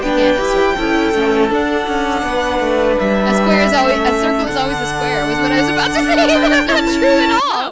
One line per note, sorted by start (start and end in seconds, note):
0.00 0.37 B3
0.00 0.37 D4
0.00 0.75 B4
0.00 1.50 G5
0.37 0.75 E4
0.37 0.74 G4
0.75 1.13 C#4
0.75 1.14 E4
0.75 2.23 A4
1.13 1.50 A3
1.13 1.50 C#4
1.50 3.72 D4
1.50 1.87 D4
1.50 2.99 F#5
1.87 2.22 C#4
2.22 2.59 B3
2.22 3.74 B4
2.59 2.96 A3
2.99 3.73 G3
2.99 4.46 E5
3.73 4.47 A3
3.73 4.48 C#4
3.73 7.40 A4
4.46 5.95 D3
4.46 6.66 D4
4.46 6.30 F#5
5.95 6.67 D4
6.30 6.67 G5
6.66 7.40 C#4
6.66 7.40 E4
6.66 7.40 A5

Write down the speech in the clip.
Again, a circle is always, sorry, A square a square is always a circle is always a square. Was what I was about to say. That's not true at all.